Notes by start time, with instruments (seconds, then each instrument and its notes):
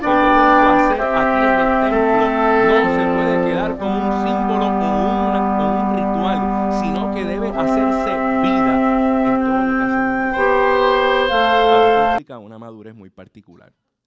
0.00 bassoon B3, clarinet D4, oboe D5, flute G5
0.97 bassoon C4, clarinet C4, oboe G4, flute E5
1.90 bassoon A3, oboe A4
2.82 bassoon F3, flute D5
3.76 bassoon G3, clarinet B3, oboe G4
7.51 clarinet C4, bassoon C4, flute E5
9.39 flute G5
10.32 bassoon B3, clarinet G4, oboe C5
11.28 bassoon A3, clarinet A4, flute F5